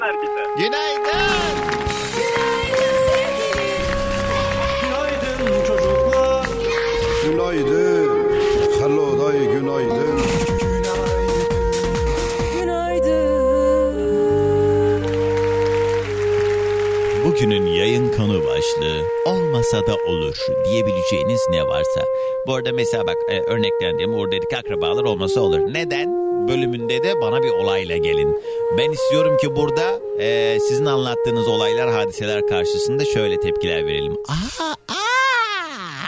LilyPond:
\new Staff \with { instrumentName = "horn" } { \time 4/4 \tempo 4 = 56 gis'2 ais'8 c''8 cis''4~ | cis''4 c''4 ais'4 gis'4~ | gis'4 ais'2. | c''4 gis'4 ais'4 gis'4~ |
gis'4 ais'2 c''4~ | c''4 ais'2 gis'8 g'8 | f'4 ais'4 gis'8 ais'8 c''8 ais'8 | gis'4 ais'4 gis'2 | }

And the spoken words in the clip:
herkese. Günaydın. Günaydın çocuklar. Günaydın. Hello day günaydın. Bugünün yayın konu başlığı olmasa da olur diyebileceğiniz ne varsa. Bu arada mesela bak e, örneklendiğim Uğur dedik akrabalar olmasa olur. Neden? Bölümünde de bana bir olayla gelin. Ben istiyorum ki burada e, sizin anlattığınız olaylar hadiseler karşısında şöyle tepkiler verelim. Aa, aa.